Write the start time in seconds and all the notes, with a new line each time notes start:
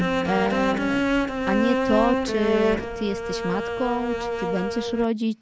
0.00 C4
0.25 A#3
0.50 C4
0.77 C#4
1.28 C4
2.27 A3
2.78 A#3